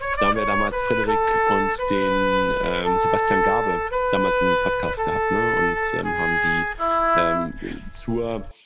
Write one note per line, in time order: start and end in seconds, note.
0.00 0.17 C#5
0.17 0.34 D5
0.34 0.70 C#5
0.71 1.06 B4
1.06 1.78 A4
1.78 2.83 B4
2.83 3.91 A4
3.91 4.97 B4
4.97 6.03 A4
6.03 6.74 G#4
6.78 7.49 E4